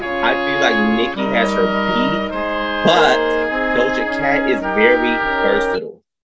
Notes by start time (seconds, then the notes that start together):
0.00 C#3 F4 G#4 C#5
1.14 G3 D#4 A#4 D#5
2.30 G#3 G#4 C5
2.92 A#3
3.47 C4 G#4
4.05 C#4
4.61 D#4 G4 A#4
5.22 D#3 C#4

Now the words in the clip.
I feel like Nicki has her beat, but Doja Cat is very versatile.